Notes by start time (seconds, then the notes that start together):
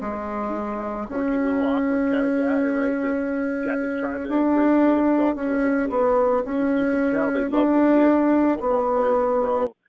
0.00 G#3
1.08 C#4
4.29 D4
5.35 C#4
5.89 B3
6.44 C#4
7.50 D4
8.60 B3